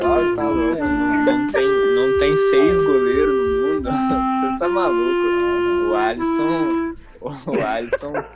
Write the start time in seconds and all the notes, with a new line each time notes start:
0.00 F4
0.37 E4
0.77 D4
1.53 G4
3.83 C4
4.60 F4
6.16 E4